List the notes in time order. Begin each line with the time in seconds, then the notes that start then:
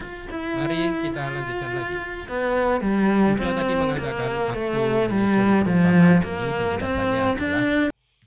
0.00 F4
0.30 E4
1.14 F4
2.28 B3
2.80 G3
3.38 C4
3.98 A#3
4.54 A3
5.09 G3
5.65 F3
6.23 A#3
6.80 C4
7.38 D4